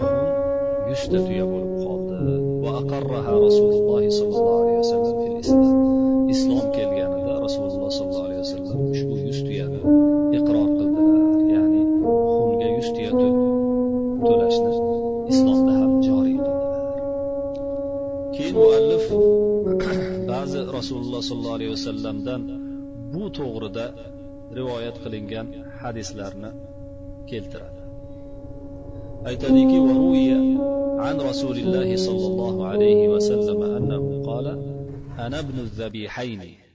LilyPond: \new Staff \with { instrumentName = "tuba" } { \time 4/4 \tempo 4 = 55 cis'4 fis4 cis4 gis4 | ais4 c'4 cis'2 | cis4 d'4 dis'4 ais4 | b4 ais4 c'4 cis'4~ |
cis'4 a8 gis8 fis4 cis'4~ | cis'1~ | cis'2. c'4 | cis'4 fis4 gis4 cis4 | }